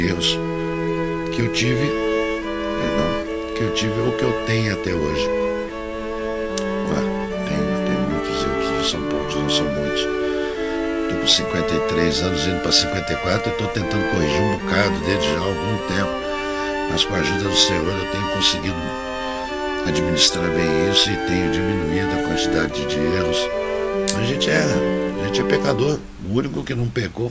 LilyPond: <<
  \new Staff \with { instrumentName = "violin" } { \time 4/4 \tempo 4 = 74 b'2 cis''4 d''4 | cis''2 b'4 cis''4~ | cis''4 d''4 e''4 d''4~ | d''4 e''2 f''4~ |
f''4 g''8 a''8 ais''2 | a''4 g''8 a''8 ais''4 a''4~ | a''4 g''2 fis''4 | d''2 c''4 b'4 | }
  \new Staff \with { instrumentName = "violin" } { \time 4/4 gis'2 a'4 b'4 | a'2 b'4 a'4~ | a'2 g'4 fis'4 | a'2 cis''4 d''4~ |
d''4 c''4 ais'8 c''8 d''4~ | d''4 ais'8 c''8 d''4 dis''4 | d''8 c''8 b'4 a'2 | b'2 a'4 g'4 | }
  \new Staff \with { instrumentName = "viola" } { \time 4/4 e'1~ | e'1~ | e'4 a8 d'4 cis'8 d'4 | fis'4 e'4 a'2 |
ais'4 e'8 fis'8 g'2~ | g'1 | fis'4 g'4 e'4 d'8 e'8 | fis'4 g'4 d'2 | }
  \new Staff \with { instrumentName = "cello" } { \time 4/4 e2 a4 gis4 | a2 gis4 a4 | g4 fis4 a4 d4 | d'4 cis'4 a4 d'4 |
ais4 a4 g8 a8 ais8 c'8 | d'4 dis'4 d'4 c'4 | d'4 e'4 cis'4 d'4 | b4 a8 g8 fis4 g4 | }
>>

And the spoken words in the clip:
erros que eu tive, perdão, que eu tive ou que eu tenho até hoje. Ué, tenho, tenho muitos erros, não são poucos, não são muitos. Estou com 53 anos, indo para 54 e estou tentando corrigir um bocado deles já há algum tempo. Mas com a ajuda do Senhor eu tenho conseguido administrar bem isso e tenho diminuído a quantidade de erros. A gente é, a gente é pecador. O único que não pecou